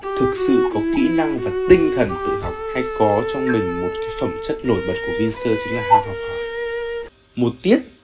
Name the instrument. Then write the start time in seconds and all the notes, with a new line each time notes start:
viola
0.03 G4
0.36 F#4
0.71 E4
1.37 F#4
2.08 G4
2.42 A4
4.64 A#4
5.36 B4
6.03 A#4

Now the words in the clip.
thực sự có kỹ năng và tinh thần tự học hay có trong mình một cái phẩm chất nổi bật của Vinser chính là ham học hỏi. Một tiết